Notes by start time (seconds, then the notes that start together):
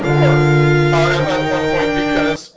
0.00 D3 F4 A#4 F5
1.19 D#3 D#4 G5
1.79 D4